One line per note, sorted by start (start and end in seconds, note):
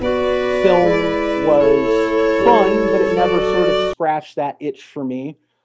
0.00 0.79 B3
0.00 0.80 F#4
0.00 1.59 B4
0.00 1.60 D5
0.81 1.59 G#3
0.81 3.16 E4
1.59 2.38 A3
1.59 3.93 A4
1.59 3.16 C#5
2.39 3.17 G3
3.16 3.93 F#3
3.16 3.93 F#4
3.16 3.93 D5